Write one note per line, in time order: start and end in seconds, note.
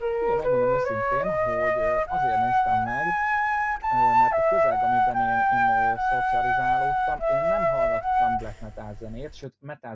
0.00 0.41 A#4
0.43 0.84 B4
0.84 1.23 C#5
1.23 2.05 D#5
2.06 2.85 F#5
2.85 3.78 G#5
3.82 4.32 A5
4.32 4.71 E5
4.71 5.12 F#5
5.13 5.95 G5
5.95 7.18 F#5
7.19 8.00 E5
8.00 8.42 F#5